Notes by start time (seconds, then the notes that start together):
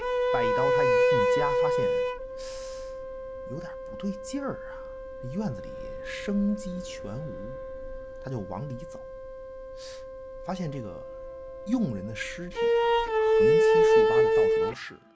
0.00 B4
2.18 C5
12.55 A#4
13.08 A4